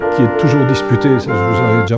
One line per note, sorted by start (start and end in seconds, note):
0.00 0.31 A#3
0.00 1.24 D4
0.00 0.62 F4
0.00 1.25 A#4
0.31 0.62 A3
0.64 1.27 G3
0.64 1.27 G4
1.27 1.88 F3
1.27 1.88 C4
1.27 1.88 A4
1.27 1.88 F5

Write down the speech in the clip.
qui est toujours disputée, ça je vous en ai déjà